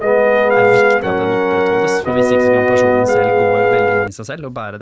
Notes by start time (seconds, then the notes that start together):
0.00 G#3 B3 G#4 D#5
0.50 F5
1.01 F#3 C#4 A#4 F#5
2.03 B3 F#4 D#5
3.04 G#3 G#4 F5